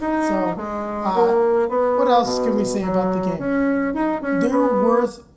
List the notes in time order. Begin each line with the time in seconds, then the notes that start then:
0.00 D#4
0.56 G#3
1.13 A#3
1.68 B3
2.23 B2
2.81 F#3
3.38 C#4
3.94 D#4
4.21 C#4
4.50 B3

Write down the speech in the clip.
So, uh, what else can we say about the game? They're worth